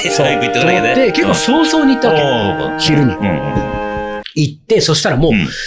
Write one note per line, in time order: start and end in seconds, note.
0.00 1.05 D4
0.00 0.53 G4
0.00 3.16 A#4
0.00 1.06 F5
0.54 1.05 F4
1.05 4.21 D#4
1.05 2.13 D#4
1.05 3.16 G5
2.13 3.17 D#3
3.16 4.22 G#3
3.16 4.21 C5
3.16 4.22 G#5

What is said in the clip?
そう。行って思って、結構早々に行ったわけ。昼に。行って、そしたらもううん、